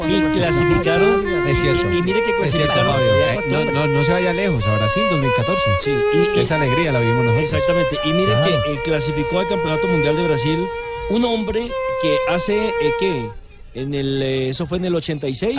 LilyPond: \new Staff \with { instrumentName = "violin" } { \time 4/4 \tempo 4 = 144 dis'4 f'4 g'4 f'4~ | f'4 ais'4 d''4 c''4 | ais'2. cis''4~ | cis''8 b'8 cis''4 gis'4. ais'8 |
b'8 ais'4. c''4 d''4~ | d''4 ais'2.~ | ais'1 | c''2 ais'2 | }